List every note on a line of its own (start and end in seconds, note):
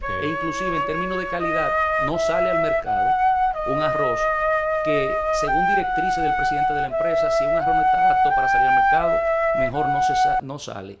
0.01 1.39 C#5
1.39 2.10 D#5
2.12 2.82 E5
2.83 3.53 F#5
3.53 5.47 D#5
5.47 5.81 G5
5.81 6.87 F#5
6.90 7.59 E5
7.59 8.29 F#5
8.29 8.99 G5
8.99 9.70 E5
9.73 10.40 F#5